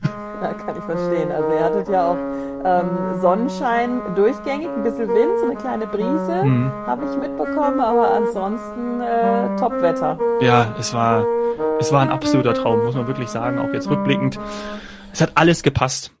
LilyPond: \new Staff \with { instrumentName = "bassoon" } { \time 4/4 \tempo 4 = 130 gis2 f4 dis4 | cis2 fis2 | gis2 cis4 ais4 | gis4 fis4 gis4 cis4 |
cis'8 c'8 ais4 gis2 | g4 c'4 ais4 gis4 | ais4 dis4 dis'8 d'8 c'8 ais8 | gis4 cis'4 g4 gis4 | }